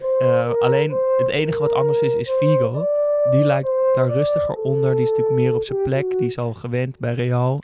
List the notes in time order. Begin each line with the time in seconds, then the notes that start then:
0.00 C5
0.45 A#4
0.89 C5
1.36 A#4
2.26 C5
2.74 D5
3.63 C5
4.08 D5
4.55 A4
5.68 G4
5.91 F#4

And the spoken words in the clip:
Eh, alleen het enige wat anders is, is Vigo. Die lijkt daar rustiger onder. Die is natuurlijk meer op zijn plek. Die is al gewend bij Real.